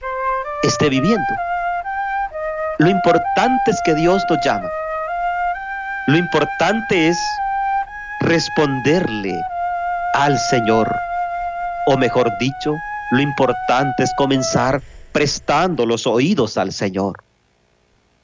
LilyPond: \new Staff \with { instrumentName = "flute" } { \time 4/4 \tempo 4 = 130 c''4 d''4 dis''8 g''8 f''4 | g''4 dis''4 f''4 g''4 | f''2 dis''4 f''4 | g''2. gis''4 |
g''4 gis''2. | fis''8 f''2.~ f''8~ | f''2. fis''8 gis''8~ | gis''4 fis''2 e''4 | }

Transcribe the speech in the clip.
esté viviendo. Lo importante es que Dios nos llama. Lo importante es responderle al Señor. O mejor dicho, lo importante es comenzar prestando los oídos al Señor.